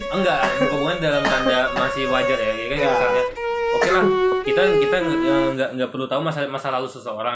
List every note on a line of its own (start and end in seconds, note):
0.00 1.10 C#5
1.11 1.65 D#5
1.65 2.76 C#5
2.76 3.31 B4
3.35 3.89 A#4
3.89 4.43 F#4
4.43 4.99 G#4
4.99 5.54 E4